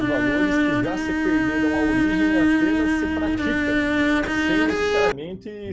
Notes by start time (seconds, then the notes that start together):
0.00 D4
0.84 D#4
3.38 D4
4.26 D#4
4.69 G#4